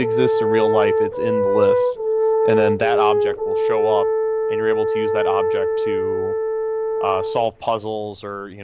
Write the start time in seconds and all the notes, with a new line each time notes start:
0.00 A4
1.12 B4
1.95 A4
2.79 G#4
3.37 A4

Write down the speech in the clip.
exists in real life, it's in the list, and then that object will show up, and you're able to use that object to uh, solve puzzles or you